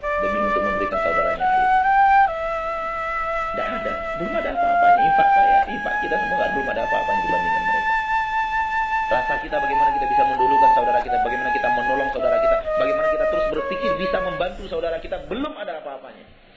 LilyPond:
\new Staff \with { instrumentName = "flute" } { \time 4/4 \tempo 4 = 133 d''2 e''4 fis''4 | g''4 e''2.~ | e''2 f''4 g''4~ | g''8 gis''2~ gis''8 a''4~ |
a''1~ | a''4 gis''8 a''8 gis''4 a''4 | gis''8 fis''8 gis''2 e''4 | dis''2 cis''2 | }